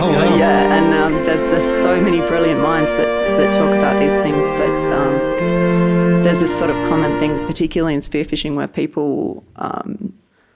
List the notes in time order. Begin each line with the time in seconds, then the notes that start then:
0.00 G3 D4 G4 A#4
1.09 A3 C4 F4 C5
2.13 A#3 D5
3.23 G3 G4
4.29 D#3 C5
5.39 F3 A3 F4
6.44 A#2 D4 A#4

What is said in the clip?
Oh, Uh, wow. yeah, and um, there's there's so many brilliant minds that that talk about these things, but um, there's this sort of common thing, particularly in spearfishing, where people um,